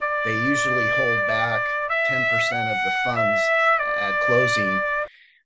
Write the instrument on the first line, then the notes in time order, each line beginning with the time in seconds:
trumpet
0.01 D5
1.89 E5
2.51 F#5
3.16 E5
3.78 D5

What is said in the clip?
they usually hold back 10% of the funds at closing